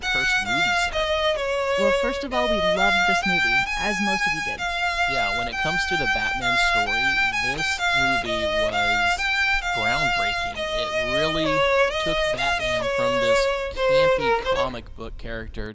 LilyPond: \new Staff \with { instrumentName = "violin" } { \time 4/4 \tempo 4 = 131 fis''4 f''4 dis''4 cis''4~ | cis''4 dis''4 f''4 g''4 | gis''2 f''2 | g''2 f''4 g''4 |
gis''8 g''8 f''4 dis''4 f''4 | g''4 f''2 dis''4~ | dis''4 cis''4 dis''4 f''8 dis''8 | cis''2 c''4 ais'8 c''16 cis''16 | }